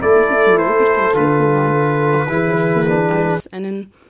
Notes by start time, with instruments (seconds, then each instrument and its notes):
0.00 tuba A3, trombone E4, horn A4, trumpet D5
0.58 trumpet C5
1.13 tuba D3, trombone F4, trumpet B4
2.27 tuba E3, trombone E4, horn G#4
2.86 trombone D4